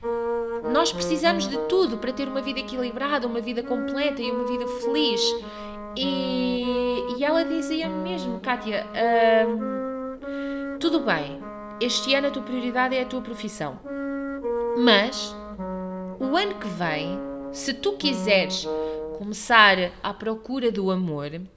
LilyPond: \new Staff \with { instrumentName = "bassoon" } { \time 4/4 \tempo 4 = 100 ais4 dis8 f8 g8 dis8 gis4~ | gis2 cis'4 b4 | ais4 gis4 fis4 b4 | cis'4 fis4 gis4 ais4 |
c'4 cis'4 cis4 gis4~ | gis2. cis'4 | ais4 gis4 fis4 gis4 | cis2 fis4 dis4 | }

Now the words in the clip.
nós precisamos de tudo para ter uma vida equilibrada, uma vida completa e uma vida feliz. E, e ela dizia mesmo, Kátia, hum, tudo bem, este ano a tua prioridade é a tua profissão mas o ano que vem, se tu quiseres começar à procura do amor,